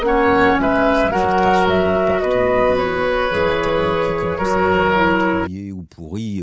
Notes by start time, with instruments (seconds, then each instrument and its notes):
0.00 bassoon A#3, clarinet C#4, flute F#5
0.07 oboe C#5
0.59 bassoon G#3, oboe B4, flute E5
1.10 bassoon F#3, clarinet F#4, oboe A#4, flute F#5
1.68 flute E5
2.20 bassoon B3, oboe B4, flute D#5
2.76 flute C#5
3.30 bassoon E3, clarinet G#4
4.37 bassoon F#3, clarinet F#4, oboe A#4
4.95 clarinet E4